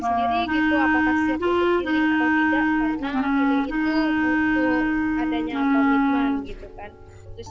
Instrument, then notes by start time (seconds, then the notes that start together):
clarinet
0.00 A#3
0.46 D#4
1.39 F4
1.83 D#4
2.99 C#4
3.12 C4
3.21 C#4
3.68 D#4
5.51 C#4